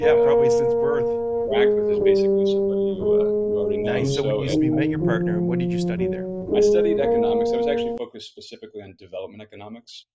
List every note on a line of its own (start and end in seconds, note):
0.00 1.49 A#3
1.49 1.99 G#3
1.99 2.99 G3
3.00 4.00 G#3
4.00 4.48 C#3
4.48 4.98 D#3
5.00 5.97 F3
5.97 6.47 F#3
6.50 7.00 G#3
7.00 7.98 A#3